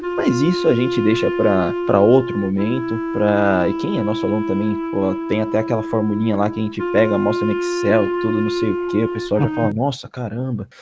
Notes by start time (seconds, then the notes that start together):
0.00 F4
2.54 E4
6.76 F4
9.31 D#4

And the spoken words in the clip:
Mas isso a gente deixa para outro momento. Pra... E quem é nosso aluno também, pô, tem até aquela formulinha lá que a gente pega, mostra no Excel, tudo não sei o que. O pessoal já fala, nossa, caramba.